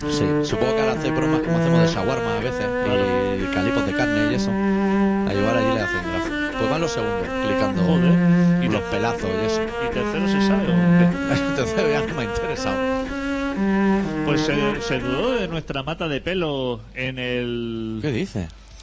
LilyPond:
\new Staff \with { instrumentName = "cello" } { \time 4/4 \tempo 4 = 124 d4 a4 dis4 e4 | ais4 b2 cis'4 | d'4 g2 c'4 | f'8 e'8 d'8 c'8 ais4 c'4 |
f2 ais4 a4 | ais8 gis8 g4 f4 cis'4 | a4 ais4 c'4 cis'4 | g4 dis4 gis8 ais8 cis'8 ais8 | }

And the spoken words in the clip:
Sí, supongo que al hacer bromas como hacemos de shawarma a veces, Claro. y calipos de carne y eso, a igual allí le hacen gracia. Pues van los segundos, clicando Joder. ¿Y, los pelazos y eso. ¿Y tercero se sabe o qué? Entonces ya no me ha interesado. Pues se, se dudó de nuestra mata de pelo en el ¿Qué dices?